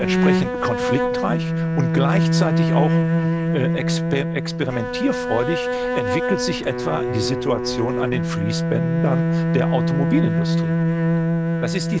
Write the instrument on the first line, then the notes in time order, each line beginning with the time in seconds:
cello
0.00 F#3
0.42 B3
1.27 E3
4.69 B3
6.61 B2
8.12 E3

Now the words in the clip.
entsprechend konfliktreich und gleichzeitig auch äh, exper experimentierfreudig entwickelt sich etwa die Situation an den Fließbändern der Automobilindustrie. Das ist die